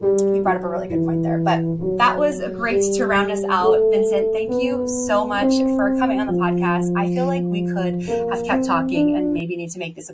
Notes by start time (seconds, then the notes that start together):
0.01 G3
0.46 F#3
0.90 E3
1.80 F#3
2.69 G3
3.61 A3
4.48 B3
5.39 C4
6.27 F3
8.08 A#3
8.50 C4
8.93 D4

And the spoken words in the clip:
you brought up a really good point there. But that was great to round us out. Vincent, thank you so much for coming on the podcast. I feel like we could have kept talking and maybe need to make this a